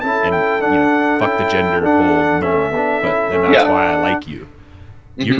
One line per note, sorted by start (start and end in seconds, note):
0.00 0.62 C#4
0.00 0.60 E4
0.00 4.22 A4
0.00 0.30 A5
0.31 0.61 G5
0.60 1.20 D4
0.60 1.23 D4
0.60 1.20 F#5
1.20 1.82 C#4
1.20 1.80 E4
1.20 1.80 G5
1.82 2.42 D4
1.82 2.42 F#5
2.42 2.71 A3
2.42 2.72 C#4
2.42 3.62 E5
2.71 3.00 B3
2.71 3.02 D4
3.02 3.30 C#4
3.02 3.31 E4
3.30 3.60 A3
3.30 3.61 C#4
3.60 4.20 D4
3.60 4.22 D4
3.60 4.23 F#5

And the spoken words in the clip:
and you know, fuck the gender whole norm, but then that's Yeah. why I like you. You're